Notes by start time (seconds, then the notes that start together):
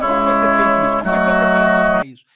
0.00 C#3 G#3 E4 C#5
1.03 F#3 A3 F#4 D#5